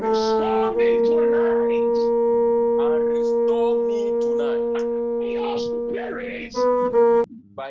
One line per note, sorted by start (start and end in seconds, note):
0.00 0.72 A3
0.72 6.51 A#3
6.54 6.90 B3
6.92 7.24 A#3